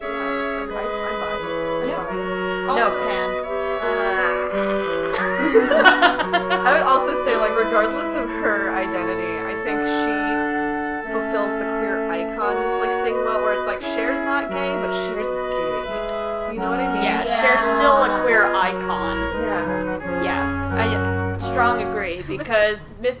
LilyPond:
<<
  \new Staff \with { instrumentName = "flute" } { \time 4/4 \tempo 4 = 87 e''4 dis''4 cis''2 | dis''4 e''4 d''4 cis''4 | b'4 cis''4 d''4 e''4 | cis''2 fis''2 |
e''2 fis''4 dis''4 | e''2 dis''4 e''4 | fis''4 e''4 dis''4 cis''4 | b'4 cis''4 ais'4 fis'4 | }
  \new Staff \with { instrumentName = "oboe" } { \time 4/4 cis''4 b'2 ais'4 | b'4 cis''4. b'4 ais'8 | fis'4 ais'4 b'2 | a'1~ |
a'2 cis''4 b'4 | gis'4 ais'4 b'2 | ais'4 gis'4 fis'8 gis'8 ais'4~ | ais'8 gis'16 fis'16 gis'4 fis'4 cis'4 | }
  \new Staff \with { instrumentName = "clarinet" } { \time 4/4 gis'2. fis'4~ | fis'4 g'8 fis'4 g'4 fis'16 e'16 | d'4 fis'2 e'4~ | e'2 d'2 |
cis'2 fis'2 | e'4 fis'2 gis'4 | cis'4 b8 cis'8 dis'8 f'8 fis'8 e'8 | dis'4 cis'2 ais4 | }
  \new Staff \with { instrumentName = "bassoon" } { \time 4/4 cis'4 gis4 e4 fis4 | b4. ais8 b8 g8 e8 fis8 | b,4 fis4 b8 a8 gis4 | a4 a,4 d2 |
a2 ais4 b4 | cis'4 fis4 b4 gis4 | fis4 gis8 ais8 b4 fis4 | gis8 fis8 f8 cis8 fis4 fis,4 | }
>>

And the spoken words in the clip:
yeah, that's I I buy it. I Yeah. buy it. no pan. Uh, I would also say, like, regardless of her identity, I think she fulfills the queer icon like thing well, where it's like Cher's not gay, but Cher's gay. You know what I mean? Yeah, Yeah. Cher's still a queer icon. Yeah. Yeah, I strong agree because Miss